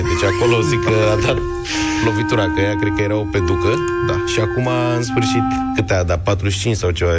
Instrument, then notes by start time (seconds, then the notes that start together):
clarinet
0.00 F4
1.67 D#4
3.35 F4
4.62 E4
5.03 C4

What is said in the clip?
Deci acolo zic că a dat lovitura, că ea cred că erau pe ducă. Da. Și acum, în sfârșit, câte a dat? 45 sau ceva?